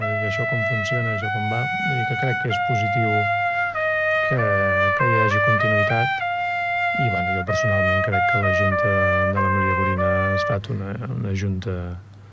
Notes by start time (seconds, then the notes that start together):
0.00 E5
1.22 F#5
2.49 F5
3.74 D#5
4.37 D5
4.99 C5
5.30 D5
5.59 D#5
5.89 G5
6.20 F5
7.47 D#5
8.11 F5
8.42 D#5
8.71 D5
9.35 C5
9.97 D5